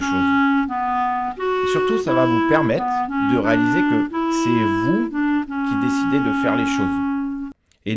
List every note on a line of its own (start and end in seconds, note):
0.00 0.67 C#4
0.67 1.35 B3
1.36 2.04 F#4
2.04 2.72 E4
2.75 3.07 B3
3.07 3.41 C#4
3.41 4.09 D4
4.10 5.10 E4
5.10 5.44 D4
5.47 7.52 C#4